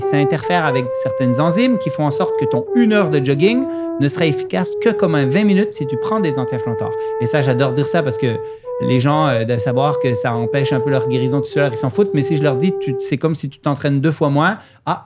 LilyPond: \new Staff \with { instrumentName = "horn" } { \time 4/4 \tempo 4 = 146 g'4 a'8 b'8 c''2~ | c''4 a'4. g'8 fis'4 | e'2 fis'4 gis'4~ | gis'2 a'2~ |
a'1~ | a'4 b'4 cis''4 b'4~ | b'4 a'2. | g'8 a'8 g'2. | }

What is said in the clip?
Ça interfère avec certaines enzymes qui font en sorte que ton une heure de jogging ne sera efficace que comme un 20 minutes si tu prends des anti-inflammatoires. Et ça, j'adore dire ça parce que les gens, euh, de savoir que ça empêche un peu leur guérison tissulaire, ils s'en foutent. Mais si je leur dis, tu- c'est comme si tu t'entraînes deux fois moins, ah,